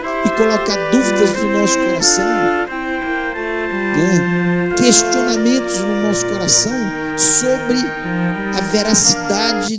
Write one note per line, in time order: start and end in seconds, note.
0.00 0.33 E4
0.00 1.02 G4
0.00 0.69 C5
0.00 0.68 E5
0.33 0.67 F4
0.68 1.01 G4
0.68 1.34 B4
0.68 1.34 D5
1.01 1.34 G3
1.01 1.35 F4
1.34 2.00 C4
1.34 2.01 E4
1.34 1.99 C5
1.34 2.00 C5
1.99 2.67 D4
1.99 2.68 F4
1.99 2.66 A4
1.99 2.67 F5
2.66 3.01 C4
2.66 3.34 E4
2.66 5.33 C5
2.66 3.33 G5
3.02 3.36 A#3
3.33 3.69 A3
3.33 6.65 F4
3.33 4.67 A5
3.71 4.04 G3
4.04 4.70 F3
4.69 5.36 A3
4.69 5.32 F5
5.32 6.02 A#3
5.32 9.34 A#4
5.32 6.66 D5
6.02 6.68 A#2
6.65 8.02 D#3
6.65 8.98 D#4
6.65 9.03 G5
8.03 8.35 F3
8.35 8.68 G3
8.72 9.01 G#3
9.01 9.68 A#3
9.01 9.68 D4
9.01 9.68 F5
9.34 9.68 G#4